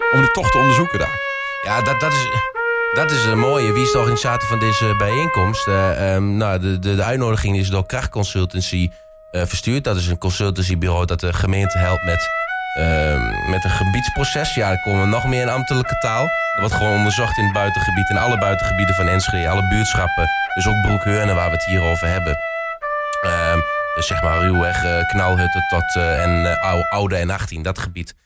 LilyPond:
\new Staff \with { instrumentName = "trumpet" } { \time 4/4 \tempo 4 = 71 ais'8 c''8 cis''4 c''4 ais'4 | gis'4 cis''4 c''8 cis''8 dis''4~ | dis''1~ | dis''4.~ dis''16 e''4 fis''4 gis''16~ |
gis''8. fis''2 e''4 fis''16~ | fis''16 gis''16 a''16 gis''8 fis''8 e''4 fis''4 g''16~ | g''16 fis''8 e''2~ e''16 d''4~ | d''8 e''8 fis''4 g''8 fis''8 e''4 | }